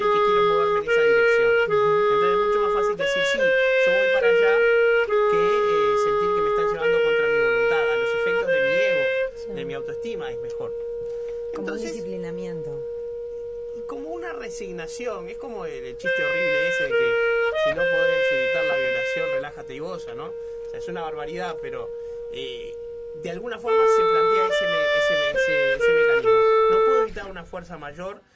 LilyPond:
\new Staff \with { instrumentName = "clarinet" } { \time 4/4 \tempo 4 = 71 gis'4 ais'4 gis'4. cis''8 | c''4 ais'4 gis'2 | ais'2 c''4 ais'4~ | ais'1~ |
ais'2. c''4 | ais'8. dis''16 c''2 ais'4~ | ais'1 | a'4 d''4 c''8 ais'8 a'4 | }